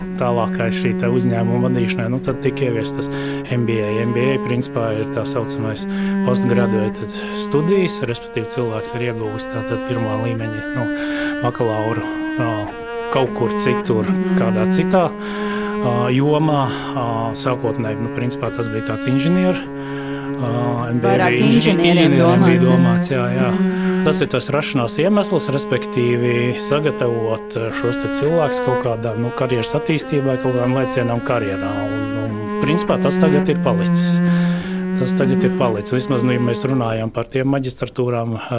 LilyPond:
\new Staff \with { instrumentName = "cello" } { \time 4/4 \tempo 4 = 52 fis2 cis4 gis4 | cis4 g4 gis4 ais4 | c'4 d'4 dis'4 ais8 gis8 | fis4 gis4 cis2 |
cis'4 cis4 dis4 f4 | fis4 gis2. | cis'8 b8 ais4 c'4 cis'4 | gis8 fis8 f4 fis4 gis4 | }